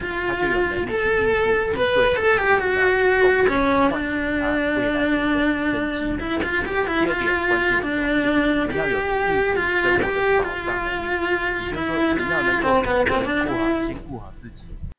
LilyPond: \new Staff \with { instrumentName = "cello" } { \time 4/4 \tempo 4 = 138 f'2 a'2 | b'4 a'8 g'8 fis'2 | cis'4 d'2.~ | d'2~ d'16 e'8 f'8 g'8 e'16~ |
e'16 f'4.~ f'16 d'2 | g'2 f'4 g'4 | f'2. e'4 | f'4 c'8 b8 c'8 d'8 e'4 | }